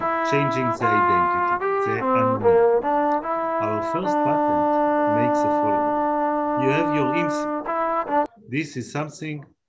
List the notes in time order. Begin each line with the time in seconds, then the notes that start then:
0.00 E4
0.82 F4
1.60 G4
2.00 C4
2.41 A#3
2.82 D4
3.22 E4
4.02 D4
7.66 E4
8.07 D4